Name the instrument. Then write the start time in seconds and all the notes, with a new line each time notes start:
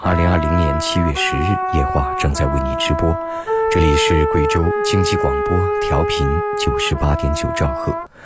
trombone
0.03 E4
1.14 F#4
2.33 E4
3.46 A4
4.62 G#4
6.92 E4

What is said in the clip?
二零二零年七月十日，夜话正在为你直播。这里是贵州经济广播，调频九十八点九兆赫。